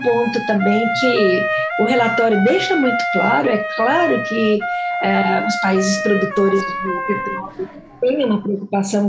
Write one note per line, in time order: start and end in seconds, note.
0.00 0.57 G#5
0.59 1.15 F5
1.15 1.70 D#5
1.70 2.27 F5
2.31 2.85 F#5
2.85 3.42 F5
3.43 4.57 D#5
4.60 5.74 F5
5.74 6.30 D#5
6.30 6.87 C#5
6.87 7.44 C5